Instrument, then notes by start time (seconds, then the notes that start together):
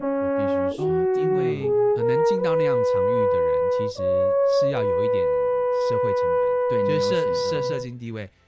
horn
0.00 C#4
0.78 F#4
1.60 G#4
1.98 A#4
2.37 B4
3.95 C#5
4.73 B4